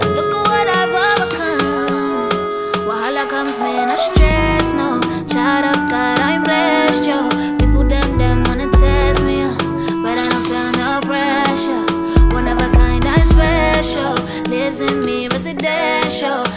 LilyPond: \new Staff \with { instrumentName = "clarinet" } { \time 4/4 \tempo 4 = 126 gis'4 ais'2 gis'4~ | gis'1~ | gis'8 fis'8 e'2 d'4~ | d'1~ |
d'4 e'4 fis'2 | e'2. dis'4 | e'1~ | e'2 dis'4 gis'4 | }